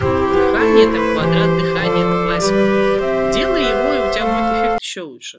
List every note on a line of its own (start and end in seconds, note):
0.00 0.31 C4
0.00 1.21 E4
0.00 0.57 G4
0.00 1.80 C5
0.32 0.58 B3
0.57 1.18 A3
0.57 0.87 A4
0.92 1.20 B4
1.19 1.79 E3
1.19 1.81 G4
1.19 2.40 C5
1.80 2.40 F3
1.80 2.39 A4
1.80 3.00 D5
2.39 2.99 G3
2.39 4.19 G4
2.39 2.98 B4
2.98 3.59 C4
2.98 4.78 C5
2.98 4.19 E5
3.59 4.19 B3
4.19 4.78 A3
4.19 4.78 A4
4.19 4.78 F5